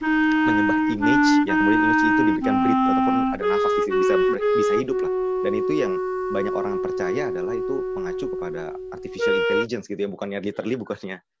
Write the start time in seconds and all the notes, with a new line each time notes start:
0.01 D#4
0.98 D4
1.46 D#4
2.39 C4
3.39 G#4
3.87 F#4
4.37 G#4
4.83 F#4
9.18 A#4